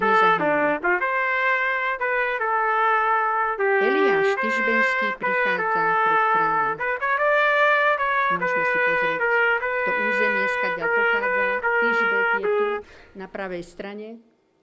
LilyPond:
\new Staff \with { instrumentName = "trumpet" } { \time 4/4 \tempo 4 = 150 a'4 d'4 f'8 c''4.~ | c''4 b'4 a'2~ | a'4 g'2 c''4~ | c''4 b'4 a'2~ |
a'4 b'8 cis''8 d''2 | cis''4 b'2 ais'4 | b'2. ais'4 | b'4 ais'2 gis'4 | }